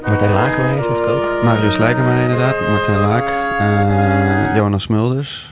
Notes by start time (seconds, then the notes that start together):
0.00 B3 D#4 F#4 D#5
0.36 G#4
0.76 A#3 F4 A#4 D5
1.17 G#3
1.53 F#3 D#4 D#5
2.30 G#3 G#4 C5
3.08 C#3 C#5 F5
3.86 C#4 G#4
4.23 D#4 F#5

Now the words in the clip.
Martijn Lakenmeijer zag ik ook. Mario Slijkermeijer inderdaad. Martijn Laak. Uh, Jonas Smulders.